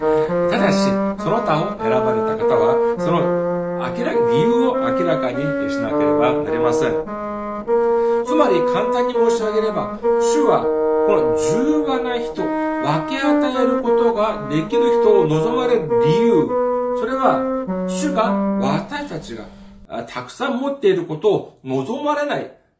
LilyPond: \new Staff \with { instrumentName = "bassoon" } { \time 4/4 \tempo 4 = 102 dis8 f8 g4 gis4 a4 | ais4 f2 ais4 | c'4 cis'4 d4 dis4 | gis4 ais4 b4. ais8 |
gis4 ais4 dis2~ | dis4 dis'4. d'8 c'8 ais8 | gis4 ais4 dis4 ais4 | b4 c'4 fis4 g4 | }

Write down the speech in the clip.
ただし、その他を選ばれた方は、その明ら、理由を明らかにしなければなりません。つまり簡単に申し上げれば、主はこの重和な人、分け与えることができる人を望まれる理由、それは、主が私たちがたくさん持っていることを望まれない。